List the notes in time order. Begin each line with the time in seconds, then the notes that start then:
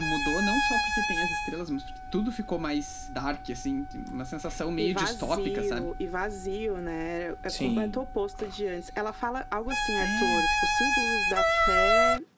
0.00 G#5
1.62 F#5
9.70 G#5
11.36 E5